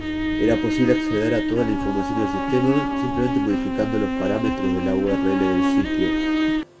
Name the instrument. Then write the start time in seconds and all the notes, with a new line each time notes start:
viola
0.00 D#4
1.55 C#4
3.49 C4
5.08 C#4
5.84 D#4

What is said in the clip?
Era posible acceder a toda la información del sistema simplemente modificando los parámetros de la URL del sitio